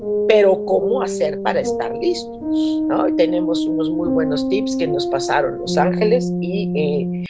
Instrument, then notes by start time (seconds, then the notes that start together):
tuba
0.00 G#3
0.77 G3
1.62 A#3
2.41 D#4
4.05 C4
4.85 F4
5.65 F3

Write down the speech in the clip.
pero cómo hacer para estar listo. ¿no? tenemos unos muy buenos tips que nos pasaron Los Ángeles y eh,